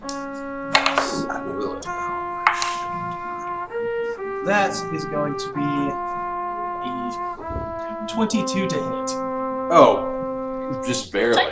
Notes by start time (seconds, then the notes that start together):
0.02 C#4
1.84 F4
3.70 A#4
4.17 G4
5.54 F4
7.40 E4
8.31 C4